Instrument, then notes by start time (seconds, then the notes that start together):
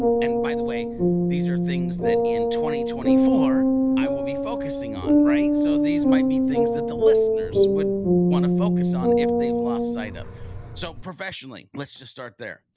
tuba
0.00 A#3
0.98 F3
2.02 A#3
3.04 C4
4.00 C#4
5.06 D4
6.03 C4
6.53 A#3
6.99 A3
7.54 G3
8.04 F3
9.02 A#3